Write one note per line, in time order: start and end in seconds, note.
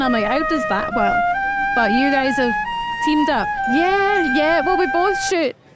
0.02 0.91 D#5
0.91 1.33 F5
1.33 2.22 G5
2.22 2.64 G#5
2.64 3.31 A#5
3.34 3.56 G#5
3.56 5.31 G5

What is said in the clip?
I'm like, how does that work? But you guys have teamed up. Yeah, yeah. Well, we both shoot